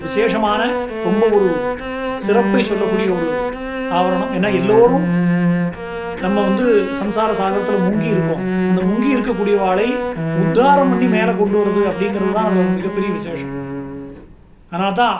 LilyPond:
\new Staff \with { instrumentName = "cello" } { \time 4/4 \tempo 4 = 136 c'4 b4 a4 b4 | c'4 g4 a4 b4 | c'2 c4 f4~ | f4 ais4 c'4 cis'4 |
ais4 b4 e4 fis4 | gis4 ais4 b4 e4 | fis2 gis4 ais8 gis8 | fis4 gis4 cis2 | }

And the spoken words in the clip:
விசேஷமான ரொம்ப ஒரு சிறப்பை சொல்லக்கூடிய ஒரு ஆவரணம். ஏன்னா எல்லோரும் நம்ம வந்து சம்சார சாகரத்தில் முங்கி இருக்கோம். அந்த முங்கி இருக்கக்கூடிய வாளை உத்தாரம் பண்ணி மேலே கொண்டு வருது அப்படிங்கிறது தான் அதில் மிகப்பெரிய விசேஷம். அதனால தான்